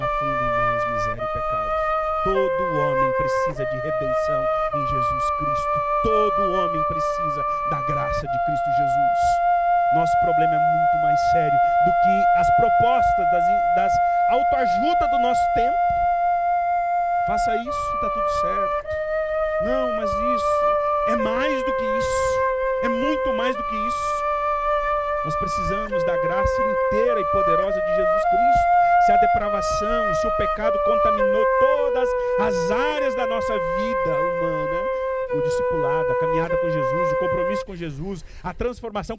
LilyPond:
\new Staff \with { instrumentName = "flute" } { \time 4/4 \tempo 4 = 51 d''4 dis''4 c''4 dis''4 | d''2. f''4~ | f''1~ | f''2. d''4 |
dis''4 d''4 c''2 | d''2 c''4 d''8 dis''8 | f''4 dis''4 d''8 c''8 b'4 | c''2 b'4 c''4 | }